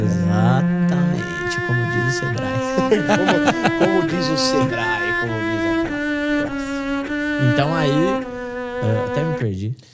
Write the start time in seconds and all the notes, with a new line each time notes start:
0.00 F3
1.17 F4
2.34 C4
2.94 D4
3.50 E4
4.11 C4
4.70 F4
5.27 E4
5.88 D4
6.47 C#4
7.07 D4
7.64 C4
8.22 B3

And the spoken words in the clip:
dessa? Exatamente, como diz o Sebrae. como, como diz o Sebrae, como diz aquela classe. Então aí, ah, até me perdi.